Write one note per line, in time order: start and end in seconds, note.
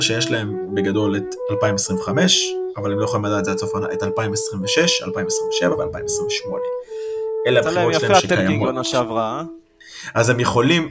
0.00 0.45 E4
0.45 0.67 F#4
0.67 0.90 G4
0.92 1.14 A4
1.14 1.36 F#4
1.36 1.82 B4
1.86 2.05 A4
2.05 2.28 G4
2.29 2.75 F#4
2.76 3.22 B4
3.22 4.59 A4
4.59 5.02 B4
5.02 5.94 A4
5.94 6.39 G#4
6.39 6.85 B4
6.87 7.78 A4
7.78 8.24 G#4
8.24 9.61 E4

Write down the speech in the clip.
שיש להם בגדול את 2025, אבל הם לא יכולים לדעת את זה עד סוף העונה, את 2026, 2027 ו-2028. אלה יצא להם הבחירות יפה שלהם הטלקינג שקיימות. עונה שעברה, אה? אז הם יכולים,